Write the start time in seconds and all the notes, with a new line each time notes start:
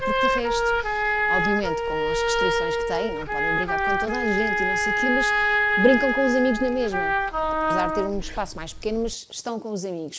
0.00 C5
0.43 A#4
0.83 G#4
1.63 A#4
3.27 G#4
3.66 G4
4.07 G#4
6.91 G4
7.31 D#4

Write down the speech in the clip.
Porque de resto, obviamente, com as restrições que têm, não podem brincar com toda a gente e não sei o quê, mas brincam com os amigos na mesma. Apesar de ter um espaço mais pequeno, mas estão com os amigos.